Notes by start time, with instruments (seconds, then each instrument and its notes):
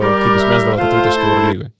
0.00 bassoon G3, clarinet G4, oboe A#4, flute D5
0.38 flute E5
0.75 bassoon A3, clarinet F4, oboe C5, flute F5
1.15 clarinet E4, flute A5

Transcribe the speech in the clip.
kaip jūs mesdavo tą tritaškį Eurolygoje.